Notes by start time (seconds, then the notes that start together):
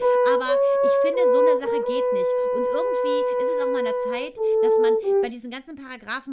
0.00 B4
0.45 C#5
1.13 B4
1.63 A#4
1.83 B4
4.37 A4
5.03 G4